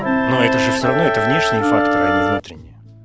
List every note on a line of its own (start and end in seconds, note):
0.00 0.83 C4
0.00 0.79 E4
0.00 0.80 C5
0.00 0.82 A5
0.80 1.60 C#4
0.80 2.40 A4
0.80 1.59 E5
0.80 1.60 G5
1.60 2.39 D4
1.60 2.40 D5
1.60 2.39 F5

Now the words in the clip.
Но это же все равно это внешние факторы, а не внутренние.